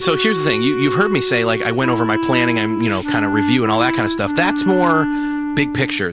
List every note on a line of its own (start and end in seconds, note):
0.00 1.80 F#4
1.80 3.00 E4
3.01 3.60 D4
3.60 4.20 E4
4.22 6.02 D4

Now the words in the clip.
So here's the thing. You, you've heard me say, like, I went over my planning. I'm, you know, kind of review and all that kind of stuff. That's more big picture.